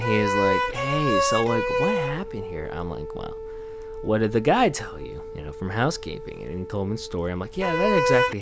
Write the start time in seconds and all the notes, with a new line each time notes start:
0.00 B4
0.75 C#5
1.46 B4
2.15 A4
7.60 B4